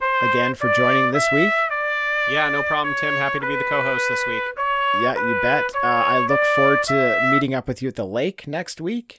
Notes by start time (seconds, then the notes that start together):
0.00 C5
0.60 D5
1.13 E5
1.70 D5
2.83 C#5
3.41 B4
4.57 C#5
5.15 B4
5.73 C#5
6.28 D5
6.87 E5